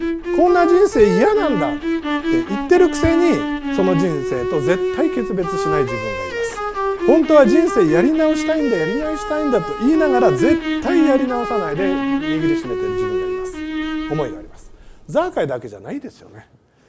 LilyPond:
\new Staff \with { instrumentName = "viola" } { \time 4/4 \tempo 4 = 133 e'8 f'8 g'4 a'4 d'4 | e'8 d'8 e'8 cis'8 d'2 | cis'4 fis'2. | g'4 c''4 ais'8 gis'8 g'8 f'8 |
dis'8 f'8 g'8 f'8 dis'4 ais'4 | gis'2 fis'4 e'8 dis'8 | cis'4 gis'4 cis'4 dis'8 e'8 | fis'2 dis'2 | }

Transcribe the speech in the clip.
こんな人生嫌なんだって言ってるくせにその人生と絶対決別しない自分がいます。本当は人生やり直したいんだやり直したいんだと言いながら絶対やり直さないで握りしめている自分がいます。思いがあります。ザーカイだけじゃないですよね。